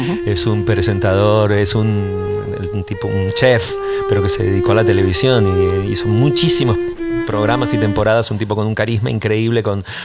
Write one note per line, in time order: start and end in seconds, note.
0.00 1.47 F4
1.48 2.93 G#4
2.93 3.66 A#4
3.66 4.39 G4
4.39 5.12 F4
5.13 5.84 G4
5.84 6.94 F4
6.97 7.29 E4
7.29 8.03 D4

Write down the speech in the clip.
Es un presentador, es un, un tipo, un chef, pero que se dedicó a la televisión y eh, hizo muchísimos programas y temporadas, un tipo con un carisma increíble, con